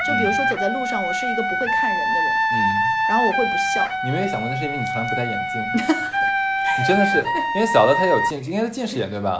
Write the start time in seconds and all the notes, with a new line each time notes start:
0.00 F#5
0.25 G5
0.56 F#5
1.66 A5
3.32 G5
3.89 F#5
6.12 G5
7.24 A#5